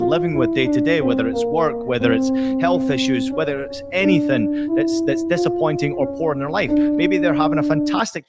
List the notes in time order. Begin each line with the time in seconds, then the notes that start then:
0.00 F4
0.33 E4
0.64 D4
1.00 C4
1.32 A#3
2.00 C4
3.29 C#4
4.02 D4
4.68 E4
5.34 F4
5.99 C#4
6.67 D4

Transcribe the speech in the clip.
living with day to day, whether it's work, whether it's health issues, whether it's anything that's that's disappointing or poor in their life. Maybe they're having a fantastic